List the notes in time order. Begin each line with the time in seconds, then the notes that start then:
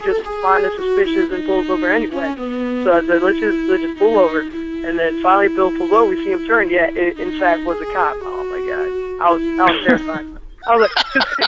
0.00 G#4
0.09 A4
0.24 G#4
0.77 F#4
1.04 E4
1.30 D#4
2.12 C#4
2.37 B3
2.91 E4
3.96 D#4
4.52 E4
7.16 D#4
7.69 G#4
8.20 F#4
9.27 E4
9.79 D#4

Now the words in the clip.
just find us suspicious and pulls over anyway. So I said, let's just let's just pull over. And then finally, Bill pulls over. We see him turn. Yeah, it, in fact, was a cop. Oh my god, I was I was terrified. I was like, 'cause